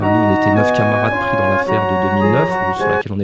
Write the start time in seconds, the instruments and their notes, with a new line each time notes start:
0.00 tuba D#4, trombone F#4, horn D#5, trumpet A#5
0.55 tuba B3, trumpet G#5
1.10 tuba C#4, trombone F4, horn C#5
1.66 tuba F#3, trombone F#4, trumpet A#5
2.20 tuba F3, trombone G#4
2.48 tuba F#3, trombone F#4
2.78 tuba G#3, horn C5, trumpet G#5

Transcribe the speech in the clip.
hein. Nous, on était neuf camarades pris dans l'affaire de 2009, ou sur laquelle on a